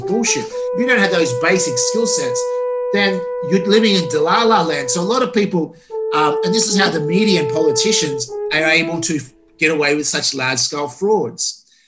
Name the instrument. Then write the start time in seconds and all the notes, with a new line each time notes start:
horn
0.00 G4
0.25 A4
0.51 B4
5.90 A4
6.69 G#4
6.92 A4
8.28 G#4
8.57 E4